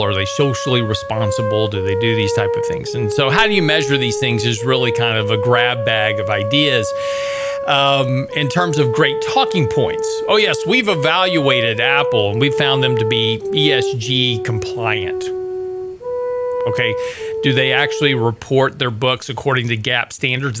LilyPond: \new Staff \with { instrumentName = "horn" } { \time 4/4 \tempo 4 = 105 cis''2 c''4 ais'4~ | ais'4 gis'2. | ais'4 b'4 cis''2~ | cis''2~ cis''8 b'8 a'4~ |
a'2. b'8 cis''8~ | cis''8 b'4 a'2 g'8~ | g'8 fis'2.~ fis'8 | b'2 a'2 | }